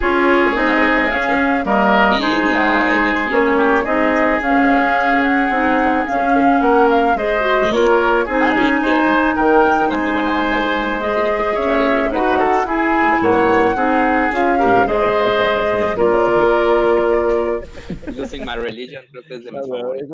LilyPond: <<
  \new Staff \with { instrumentName = "flute" } { \time 4/4 \tempo 4 = 109 cis''4 dis''4 f''4 dis''4 | c''2 cis''4 dis''4 | f''4. fis''4. f''4 | fis''8 f''8 dis''4 cis''4 gis''4~ |
gis''4 g''4 gis''2 | dis''4 e''4 fis''4 gis''4 | fis''2 f''4 dis''4~ | dis''4 d''2. | }
  \new Staff \with { instrumentName = "oboe" } { \time 4/4 gis'2. ais'4 | gis'2~ gis'8 g'8 gis'4~ | gis'1 | ais'4 c''4 ais'4 gis'4 |
c''4 ais'4 c''2~ | c''4 cis''4 b'8 a'8 gis'4 | cis''4 gis'4. ais'8 c''4~ | c''4 ais'2. | }
  \new Staff \with { instrumentName = "clarinet" } { \time 4/4 f'4 dis'4 cis'4 ais4 | dis'2 cis'4 dis'4 | cis'2 dis'4 cis'4~ | cis'4 gis'8 fis'8 f'4 dis'4~ |
dis'1 | gis'2 fis'4 e'4~ | e'4 dis'4 f'8 g'8 gis'4~ | gis'4 f'2. | }
  \new Staff \with { instrumentName = "bassoon" } { \time 4/4 cis'4 c'4 cis'4 g4 | gis2 ais4 c'4 | cis'2 c'4 cis'4 | ais4 gis4 ais4 c'8 cis'8 |
dis'4 dis4 gis2~ | gis4 cis'4 dis'4 e'4 | ais4 c'4 cis'4 gis4~ | gis4 ais2. | }
>>